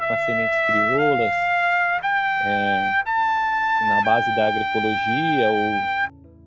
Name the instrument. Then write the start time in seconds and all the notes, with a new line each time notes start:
trumpet
0.00 E5
0.98 F5
2.02 G5
3.05 A5
4.04 G5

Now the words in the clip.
com as sementes crioulas, é, na base da agroecologia, ou